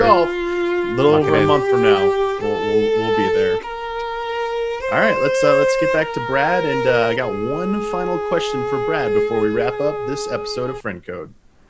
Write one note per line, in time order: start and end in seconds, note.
0.02 1.20 F4
1.20 2.40 G4
2.40 3.60 A4
3.63 4.81 A#4
4.81 5.99 C5
5.99 7.19 A#4
7.21 10.81 G#4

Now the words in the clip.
golf, a little Lock over a month from now, we'll we'll we'll be there. All right, let's uh, let's get back to Brad, and uh, I got one final question for Brad before we wrap up this episode of Friend Code.